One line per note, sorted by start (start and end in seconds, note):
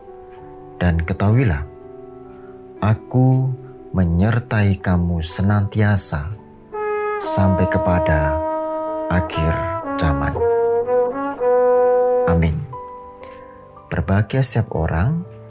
0.00 6.72 F#4
6.72 7.23 G#4
7.23 9.30 D#4
9.32 9.83 E4
9.83 10.35 C#4
10.36 10.84 A#3
10.84 11.10 B3
11.10 11.36 C#4
11.37 12.40 B3